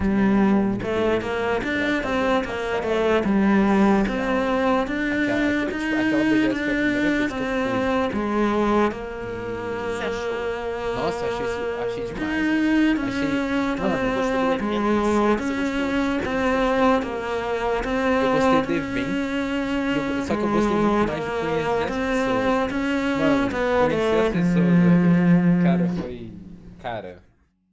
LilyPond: \new Staff \with { instrumentName = "cello" } { \time 4/4 \tempo 4 = 74 g4 a8 ais8 d'8 c'8 ais8 a8 | g4 c'4 d'4 dis'4 | d'4 c'4 gis4 ais4~ | ais2. dis'4 |
cis'4 c'4 gis4 cis'4 | c'4 ais4 c'4 cis'4~ | cis'4 gis4 ais4 c'4 | cis'4 b8 a8 f2 | }